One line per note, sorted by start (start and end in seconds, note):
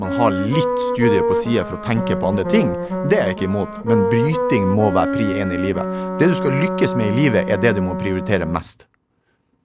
0.00 0.48 C#4
0.50 0.97 B3
1.00 1.43 A#3
1.43 1.90 G#3
1.95 2.42 F#3
2.42 2.89 F3
2.89 3.35 F#3
3.35 3.83 G#3
3.85 4.30 A#3
4.30 4.77 B3
4.77 5.72 C#4
5.72 8.58 F#3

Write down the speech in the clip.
man har litt studie på sida for å tenke på andre ting. Det er jeg ikke imot, men bryting må være pri én i livet. Det du skal lykkes med i livet, er det du må prioritere mest.